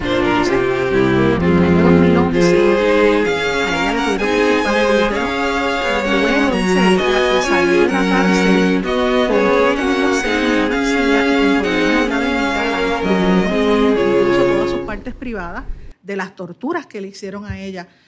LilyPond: <<
  \new Staff \with { instrumentName = "violin" } { \time 4/4 \tempo 4 = 129 c''8 ais'8 g'2 f'4~ | f'4 c''2 f''4~ | f''8 fis''8 gis''2 f''4~ | f''4 fis''4 ais''4 gis''4~ |
gis''4 fis''2 dis''4 | cis''4 fis''2 f''4~ | f''4 fis''4 f''2 | dis''2 cis''2 | }
  \new Staff \with { instrumentName = "violin" } { \time 4/4 f'2 e'4 c'4~ | c'4 gis'2. | ais'4 gis'4 c''4 cis''4~ | cis''2~ cis''8 ais'8 dis''4 |
cis''8 gis'8 ais'2 fis'4 | gis'4 fis'4 gis'2~ | gis'2. ais'4~ | ais'4 gis'2. | }
  \new Staff \with { instrumentName = "viola" } { \time 4/4 d'4 c'4. ais8 gis4~ | gis4 f'4 dis'4 cis'4~ | cis'4 dis'4 gis'2~ | gis'4 cis'4 fis'2 |
f'4 cis'2 b4 | cis'2 dis'4 cis'4~ | cis'4 dis'4 cis'2~ | cis'4 c'4 f'2 | }
  \new Staff \with { instrumentName = "cello" } { \time 4/4 ais,4 c4 c,4 f,4~ | f,4 f8 g8 gis4 cis'4 | ais4 c'4 gis4 cis'4~ | cis'8 b8 ais8 gis8 fis4 b4 |
cis'4 fis2 b4~ | b4 ais4 c'4 cis'4~ | cis'4 c'4 cis'4 ais4 | fis4 gis4 cis2 | }
>>